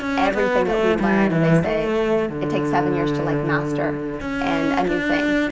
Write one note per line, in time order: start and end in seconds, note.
0.00 0.32 C#4
0.33 0.66 B3
0.66 0.98 A3
0.99 1.30 G3
1.30 1.63 E3
1.65 2.29 A3
2.29 4.20 D3
4.20 4.85 C#4
4.87 5.50 D4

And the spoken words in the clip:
everything that we learn they say it takes seven years to like master and a new thing.